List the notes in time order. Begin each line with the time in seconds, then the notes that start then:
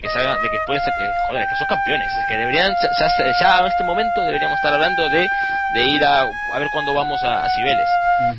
0.03 D#5
0.66 F5
1.33 G5
2.65 F5
4.32 G5
6.29 G#5
6.99 F#5
7.65 F5